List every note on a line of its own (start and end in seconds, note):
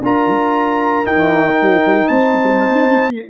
0.00 1.03 D4
0.00 1.04 F4
0.00 2.07 A#4
0.00 1.06 A#5
1.04 3.10 D#4
1.04 2.08 D#4
1.04 2.07 G5
2.07 3.10 C4
2.07 3.10 C5
2.07 3.10 A5